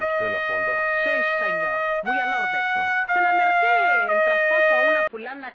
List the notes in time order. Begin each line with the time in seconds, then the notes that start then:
0.00 D#5
2.05 F#5
3.07 F5
4.08 D#5